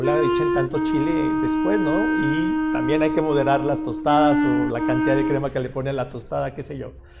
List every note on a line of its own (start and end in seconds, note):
0.00 0.67 F4
0.69 4.04 D#4
4.04 4.71 D4
4.74 5.41 D#4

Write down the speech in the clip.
le echen tanto chile después, ¿no? Y también hay que moderar las tostadas o la cantidad de crema que le pone a la tostada, qué sé yo.